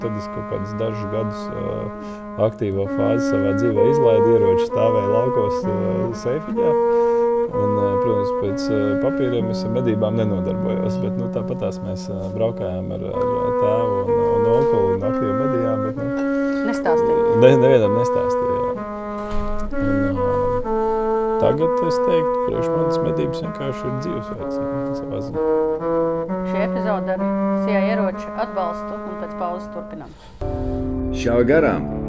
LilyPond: \new Staff \with { instrumentName = "bassoon" } { \time 4/4 \tempo 4 = 64 gis2. cis'4 | ais4 b4 fis8 gis8 ais4 | b4 cis'4 fis2~ | fis2 b4 ais4 |
c'4 cis'4 ais4 b4 | gis4 cis'8 b8 a4 b4 | e4 gis4 cis4 dis8 e8 | fis4 g4 gis2 | }